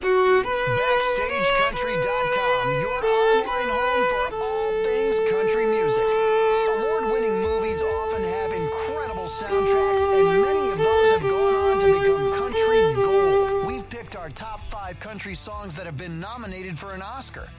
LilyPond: \new Staff \with { instrumentName = "violin" } { \time 4/4 \tempo 4 = 139 fis'4 b'2 cis''4 | b'2. a'4 | b'2 a'2~ | a'1~ |
a'1~ | a'2 g'2~ | g'4 a'4 g'2~ | g'4 a'4 g'2 | }